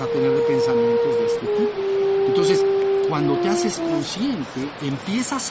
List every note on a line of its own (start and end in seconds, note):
0.00 1.43 A#4
1.43 1.72 G#4
1.74 3.15 G4
3.15 3.73 F4
3.77 4.05 E4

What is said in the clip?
a tener de pensamientos de este tipo. Entonces, cuando te haces consciente, empiezas